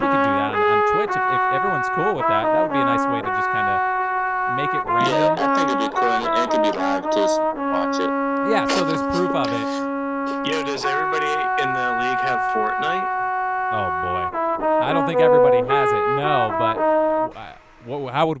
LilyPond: \new Staff \with { instrumentName = "trombone" } { \time 4/4 \tempo 4 = 111 cis'4 gis'4 fis'2 | e'8 dis'8 cis'4 fis'2~ | fis'4 f'8 dis'8 cis'4 fis'8 e'8 | dis'8 cis'8 dis'4 cis'2~ |
cis'1 | fis'1~ | fis'2~ fis'8 e'8 dis'8 cis'8 | b4 gis'4 fis'8 e'8 dis'4 | }